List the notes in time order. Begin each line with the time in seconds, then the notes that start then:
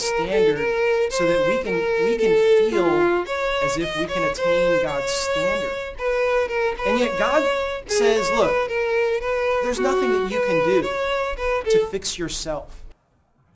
0.00 A#4
0.31 A4
0.55 A#4
1.10 C5
1.65 A#4
2.18 A4
2.72 F4
3.25 C#5
3.80 D#5
4.08 C#5
4.37 C5
4.86 C#5
5.98 B4
6.48 A#4
6.77 B4
7.01 C#5
7.88 G#4
8.16 C#5
8.41 B4
8.68 A#4
9.20 B4
9.76 F#4
10.30 B4
10.82 C#5
11.37 B4
11.64 A4